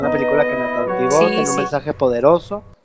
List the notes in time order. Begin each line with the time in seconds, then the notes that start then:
0.00 B3 D#4 B4 D#5
0.47 E4
0.86 F#3 F#4 C#5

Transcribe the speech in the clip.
una película que me cautivó, tiene un mensaje poderoso,